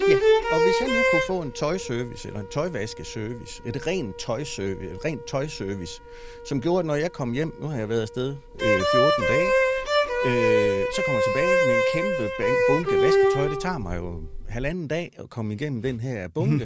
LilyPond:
\new Staff \with { instrumentName = "violin" } { \time 4/4 \tempo 4 = 140 g'8 a'8 ais'4 c''4 ais'4~ | ais'1~ | ais'1~ | ais'1~ |
ais'1 | c''8 d''4 c''4. d''8 b'8~ | b'4. c''2~ c''8~ | c''4 b'4 g'2 | }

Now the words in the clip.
Ja, og hvis jeg nu kunne få en tøjservice, eller en tøjvaskeservice, et rent tøjservice, et rent tøjservice, som gjorde, at når jeg kom hjem, nu har jeg været afsted øh, 14 dage, øh, så kommer jeg tilbage med en kæmpe bunke vasketøj. Det tager mig jo halvanden dag at komme igennem den her bunke.